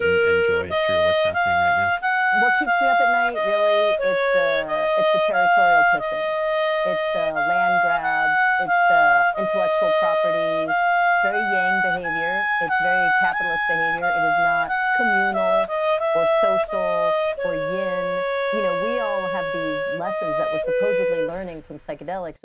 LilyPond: \new Staff \with { instrumentName = "clarinet" } { \time 4/4 \tempo 4 = 90 ais'4 dis''4 f''4 fis''4 | f''4 dis''4 cis''4 dis''4 | f''4 dis''2 f''4 | fis''4 f''4 dis''2 |
f''4 fis''4 gis''4 fis''4 | gis''4 f''4 fis''4 e''8 dis''8 | e''4 dis''4 cis''2~ | cis''2 dis''4 b'4 | }